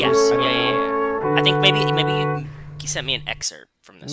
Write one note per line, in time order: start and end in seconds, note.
0.00 1.21 A3
0.00 1.21 C#4
0.00 2.41 A4
0.00 1.20 C#5
1.21 2.41 D3
1.21 2.42 F#4
1.21 2.42 B4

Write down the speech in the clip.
yes. I don't yeah, know. yeah, yeah. I think maybe maybe you sent me an excerpt from this.